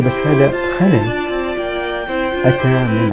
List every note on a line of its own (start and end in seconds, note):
0.00 0.52 E4
0.00 0.49 G4
0.00 1.05 C5
0.00 0.52 G5
0.49 2.05 F4
0.49 0.77 F4
0.49 1.56 A5
0.77 1.03 E4
1.05 1.29 D4
1.05 2.08 D5
1.29 1.55 C4
1.57 2.08 A#3
1.57 3.10 G5
2.07 2.34 C4
2.07 2.32 E4
2.07 2.85 C5
2.32 2.58 D4
2.32 2.57 F4
2.58 2.84 E4
2.58 2.83 G4
2.84 3.10 C4
2.84 3.10 E4
2.84 3.10 B4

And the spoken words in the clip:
بس هذا خلل. أتى من